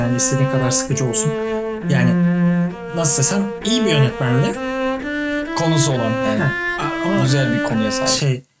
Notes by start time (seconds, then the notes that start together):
0.00 C4
0.90 A3
1.82 F3
2.70 A#3
3.64 A3
4.09 A#3
4.54 C4
5.02 D4
5.45 E4
5.94 C4
6.37 F4
6.81 E4
7.26 D4
7.73 C4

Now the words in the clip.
Yani istediğin kadar sıkıcı olsun. Yani nasıl desem iyi bir yönetmenli. Konusu olan. Yani. Ama Güzel bir konuya sahip. şey